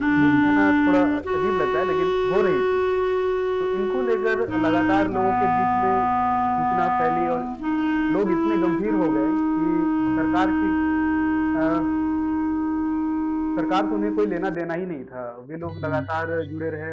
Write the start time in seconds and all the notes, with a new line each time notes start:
0.00 D4
1.23 F#4
4.47 D#4
5.09 B3
7.59 D#4
8.21 E4
8.81 D#4